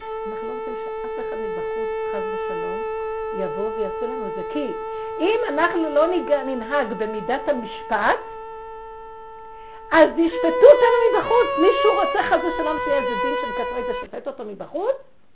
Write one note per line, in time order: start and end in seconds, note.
0.00 10.30 A4
10.30 11.23 B4
11.23 12.17 C#5
12.17 14.04 B4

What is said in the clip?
אנחנו לא רוצים שאף אחד מבחוץ, חס ושלום, יבוא ויעשה לנו את זה. כי אם אנחנו לא ננהג במידת המשפט, אז ישפטו אותנו מבחוץ. מישהו רוצה חס ושלום שיהיה איזה דין שמקטרג ושופט אותו מבחוץ?